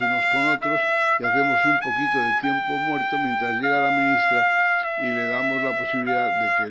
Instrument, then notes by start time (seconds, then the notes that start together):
trumpet
0.00 F5
0.61 E5
1.22 F5
1.81 G#5
2.42 G5
3.63 F5
4.83 E5
6.06 F5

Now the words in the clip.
unos con otros y hacemos un poquito de tiempo muerto mientras llega la ministra y le damos la posibilidad de que